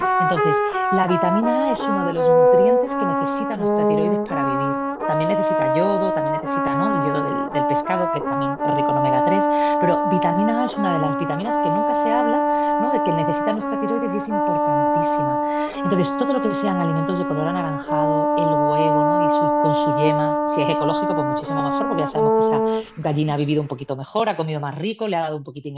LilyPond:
\new Staff \with { instrumentName = "trombone" } { \time 4/4 \tempo 4 = 84 fis'8 gis'8 fis'8 e'8 dis'8 cis'8 b4 | cis'4 gis4 cis'4 dis'4~ | dis'4 cis'4. d'8 e'8 cis'8 | d'2. cis'4 |
d'2. cis'4 | d'2 cis'2~ | cis'4 d'2.~ | d'2 cis'4 a4 | }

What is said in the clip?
Entonces, la vitamina A es uno de los nutrientes que necesita nuestra tiroides para vivir. También necesita yodo, también necesita ¿no? el yodo del, pescado, que también es rico en omega 3, pero vitamina A es una de las vitaminas que nunca se habla ¿no? de que necesita nuestra tiroides y es importantísima. Entonces, todo lo que sean alimentos de color anaranjado, el huevo ¿no? y con su yema, si es ecológico, pues muchísimo mejor, porque ya sabemos que esa gallina ha vivido un poquito mejor, ha comido más rico, le ha dado un poquitín